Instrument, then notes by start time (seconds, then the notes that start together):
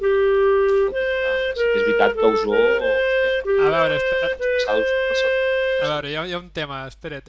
clarinet
0.00 G4
0.91 C5
1.55 A#4
2.14 A4
2.49 A#4
2.80 C5
3.44 G4
3.72 C5
4.39 B4
4.66 C5